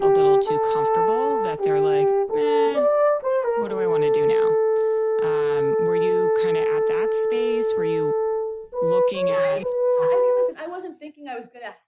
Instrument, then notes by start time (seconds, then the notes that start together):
horn
0.00 G4
0.45 A4
1.59 G4
2.29 A4
2.74 D5
3.22 C5
3.44 A#4
3.67 A4
8.72 B4
9.13 C#5
9.62 B4